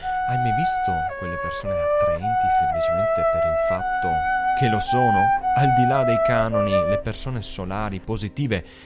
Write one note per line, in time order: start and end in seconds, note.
0.00 1.08 F#5
1.08 1.62 C#5
1.63 2.17 D5
2.20 2.71 F#5
2.71 3.77 E5
3.77 4.85 F#5
4.86 5.40 G5
5.40 5.93 F#5
5.93 6.47 E5
6.50 7.04 D5